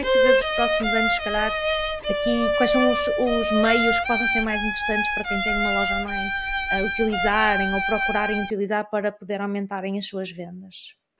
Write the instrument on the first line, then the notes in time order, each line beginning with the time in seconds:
violin
0.03 C5
0.41 D#5
0.83 F5
1.18 D#5
2.03 D5
3.26 D#5
3.65 F5
4.04 G5
4.47 G#5
5.24 F5
6.07 G5
7.11 F5
7.32 G5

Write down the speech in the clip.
é que tu vês os próximos anos, se calhar, aqui, quais são os, os meios que possam ser mais interessantes para quem tem uma loja online uh, utilizarem ou procurarem utilizar para poder aumentarem as suas vendas?